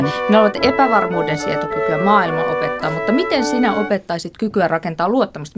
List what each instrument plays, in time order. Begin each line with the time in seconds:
0.00 tuba B3, trombone F#4, horn B4, trumpet D5
0.56 tuba C#4, trombone E4, horn A4, trumpet E5
1.10 trombone D4, tuba D4, trumpet F#5
1.38 trombone A4, horn D5
1.69 tuba A3, horn C#5, trumpet E5
1.96 trombone G4
2.23 tuba B3, trombone F#4, horn B4, trumpet D5
2.79 tuba C#4, trombone E4, horn A4, trumpet E5
3.34 tuba D4, trombone D4, trumpet F#5
3.64 trombone C#4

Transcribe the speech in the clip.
Mm. Minä luulen, että epävarmuuden sietokykyä maailma opettaa, mutta miten sinä opettaisit kykyä rakentaa luottamusta?